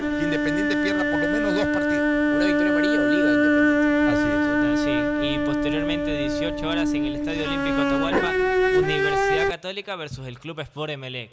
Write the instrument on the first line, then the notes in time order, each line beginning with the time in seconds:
cello
0.00 D4
7.44 C#4
8.18 F#4
8.83 G4